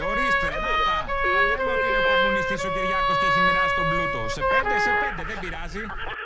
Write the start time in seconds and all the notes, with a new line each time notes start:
0.00 C#5
0.52 D#5
1.07 C#5
1.58 C5
2.57 C#5
4.39 C5
4.63 G#4